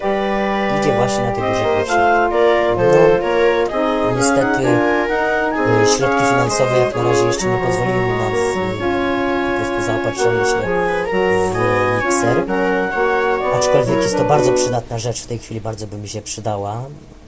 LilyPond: <<
  \new Staff \with { instrumentName = "clarinet" } { \time 4/4 \tempo 4 = 130 d''2. dis''4 | f''4 d''4 c''4 cis''4 | dis''4 f''8 fis''8 gis''4 fis''4 | gis''4 f''4 dis''4 cis''4 |
ais''2. gis''4~ | gis''2 fis''4 gis''4 | ais''4 gis''2 fis''4~ | fis''4 d''4 cis''8 b'4. | }
  \new Staff \with { instrumentName = "viola" } { \time 4/4 b'2. c''4~ | c''4 ais'4 a'4 ais'4 | gis'2 ais'2 | gis'4 cis''4 c''4 gis'4 |
cis''1~ | cis''2.~ cis''8 b'8 | ais'4 dis''4 cis''8 gis'8 ais'4 | cis''4. b'8 ais'4 fis'4 | }
  \new Staff \with { instrumentName = "saxophone" } { \time 4/4 g'1 | f'1 | dis'4 cis'8 dis'8 f'4 dis'4~ | dis'4 gis'4. fis'8 f'4 |
fis'2. f'4~ | f'2 fis'4 gis'4 | fis'2 f'4 cis'4 | fis'2 e'8 d'4. | }
  \new Staff \with { instrumentName = "bassoon" } { \time 4/4 g2. c'8 ais8 | a4 ais4 f4 ais4 | c'4 cis'4 d'4 dis'4 | c'4 cis'4 gis4 cis4 |
fis8 f8 fis8 gis8 ais8 fis8 cis'4~ | cis'2 ais4 f4 | fis4 b4 cis'4 fis4 | ais4 b4 fis4 b,4 | }
>>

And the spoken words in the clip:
idzie właśnie na te duże głośniki. No, niestety y, środki finansowe jak na razie jeszcze nie pozwoliły mi na po prostu zaopatrzenie się w mikser, aczkolwiek jest to bardzo przydatna rzecz, w tej chwili bardzo by mi się przydała